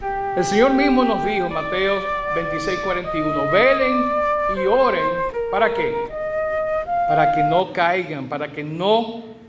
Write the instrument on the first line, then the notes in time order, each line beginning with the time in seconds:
flute
0.01 G4
1.49 D5
3.03 D#5
3.79 D5
4.55 C5
5.32 A#4
6.08 D#5
6.85 F5